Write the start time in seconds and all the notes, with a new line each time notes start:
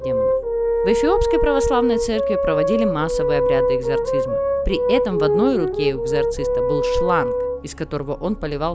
0.00 C5
0.42 A#4
2.12 C#5
2.98 B4
3.83 A#4
4.04 C5
4.24 C#5
4.68 B4
5.09 G#4
5.51 F#4
5.72 G#4
5.94 A#4
6.36 B4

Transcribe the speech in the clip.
демонов. В Эфиопской православной церкви проводили массовые обряды экзорцизма. При этом в одной руке у экзорциста был шланг, из которого он поливал